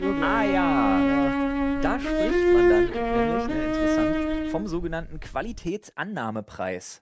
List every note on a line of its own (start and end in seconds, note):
0.00 2.04 C#4
2.04 2.30 D#4
2.30 2.88 F4
2.93 3.48 A#3
3.48 4.64 D#4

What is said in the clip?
Irrglaube. ah ja, Ja. da spricht man dann äh, nämlich, ne, interessant, vom sogenannten Qualitätsannahmepreis.